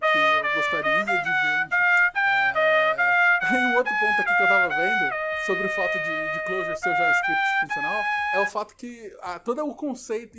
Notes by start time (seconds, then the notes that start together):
0.01 D#5
0.43 D5
0.83 D#5
1.06 F5
1.24 F#5
1.70 F5
2.14 G5
2.54 D#5
2.97 F5
3.40 F#5
3.85 G#5
4.26 F5
4.69 F#5
5.10 D#5
6.81 F5
7.22 G5
7.68 G#5